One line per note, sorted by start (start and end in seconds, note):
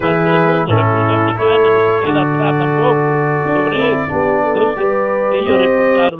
0.00 0.68 E3
0.00 0.68 E4
0.00 0.67 G#4
0.00 0.67 B4
0.68 1.36 A2
0.68 1.35 C#4
0.68 1.36 E4
0.68 1.37 A4
1.35 2.05 A3
1.35 2.03 E4
1.35 4.09 A4
1.35 2.06 C#5
2.05 3.41 D3
2.05 3.76 F#4
2.05 5.45 D5
3.45 3.73 D4
3.73 4.07 C4
3.73 4.08 E4
4.08 4.76 B3
4.08 4.76 D4
4.08 4.43 G4
4.43 4.77 A4
4.76 5.44 G3
4.76 6.09 G4
4.76 5.45 B4
5.45 6.09 C4
5.45 6.09 C5
5.45 6.09 D#5